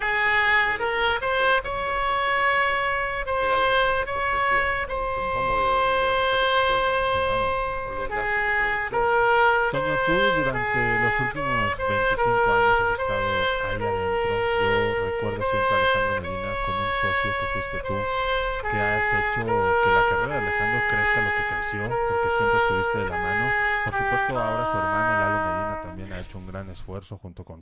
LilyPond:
\new Staff \with { instrumentName = "oboe" } { \time 4/4 \tempo 4 = 74 gis'4 ais'8 c''8 cis''2 | c''4 cis''4 c''2~ | c''2 gis'4 ais'4 | c''4 gis'4 cis''8 c''8 ais'4 |
c''4 ais'2 c''4 | cis''2 c''4 gis'4 | ais'4 gis'2 ais'4~ | ais'8 gis'4 g'8 dis'2 | }